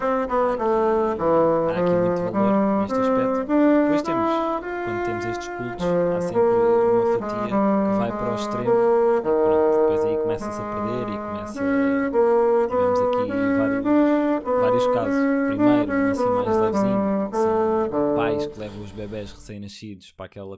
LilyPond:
\new Staff \with { instrumentName = "bassoon" } { \time 4/4 \tempo 4 = 104 c'8 b8 a4 e4 f4 | g4 c'4 d'4 e'4 | f'2 f4 ais4~ | ais8 gis8 g4 gis4 ais4 |
dis2 gis2 | cis'4 ais4 b4 cis'4 | d'4 b4 cis'4 d'8 cis'8 | b8 a8 g4 a4 d4 | }